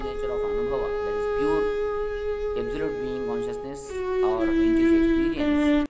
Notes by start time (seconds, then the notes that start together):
0.00 G#4
3.89 F#4
4.38 E4
5.38 D4